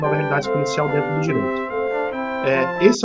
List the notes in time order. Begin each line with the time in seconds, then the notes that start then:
0.00 G3 D4 B4 G5
0.41 A3 C4 C5 F5
0.86 B3 D4 G4
1.27 C4 E5
1.68 A3 C5 F5
1.90 D4
2.11 C4 E4 G5
2.51 F3 F4 A5
2.76 E4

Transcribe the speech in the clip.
nova realidade exponencial dentro do direito. É, esse